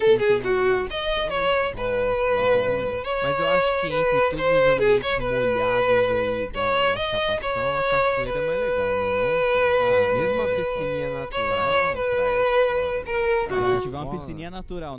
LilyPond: \new Staff \with { instrumentName = "violin" } { \time 4/4 \tempo 4 = 138 a'8 gis'8 fis'4 dis''4 cis''4 | b'2. cis''4~ | cis''4 b'4 c''4 gis'8 cis''8 | b'2. cis''4 |
dis''4 cis''2 b'4~ | b'1~ | b'2 cis''4. b'8~ | b'2 ais'4 fis'4 | }